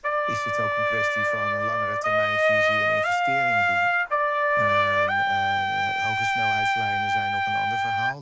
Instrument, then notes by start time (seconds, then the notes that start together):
trumpet
0.03 D5
2.03 D#5
3.03 F5
4.10 D5
5.08 G5